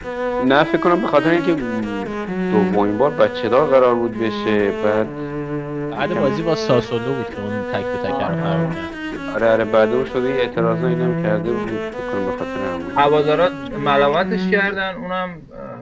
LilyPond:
\new Staff \with { instrumentName = "cello" } { \time 4/4 \tempo 4 = 131 b4 e'4. dis'8 cis'8 b8 | ais8 gis8 fis4 b2~ | b4 gis4 a4 d4~ | d4 gis4 a4 ais4 |
b2 e4 e'8 dis'8 | cis'8 b8 a4 b4 e4~ | e4 gis8 a8 b4 c'4 | cis'2 gis4 fis4 | }